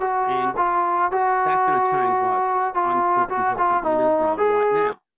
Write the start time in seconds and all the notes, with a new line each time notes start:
0.00 F#4
0.57 F4
1.11 F#4
2.74 F4
3.29 F#4
3.58 F4
3.83 D#4
4.37 G#4